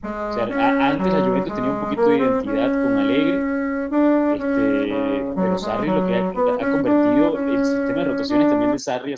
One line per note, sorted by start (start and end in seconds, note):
0.03 0.49 G#3
0.49 0.97 C#4
0.98 1.47 F#3
1.48 1.96 G#3
1.96 2.18 A#3
2.18 2.43 C4
2.45 3.90 C#4
3.90 4.37 D4
4.37 4.86 C#4
4.88 5.35 C#3
5.35 5.60 F#3
5.61 5.85 G#3
5.85 6.33 F#3
6.33 6.58 B3
6.59 6.83 C#4
6.84 7.32 D4
7.32 8.28 C#4
8.28 8.77 D4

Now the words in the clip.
O sea, antes la Juventus tenía un poquito de identidad con Allegri, este, pero Sarri lo que ha, convertido, el sistema de rotaciones también de Sarri ha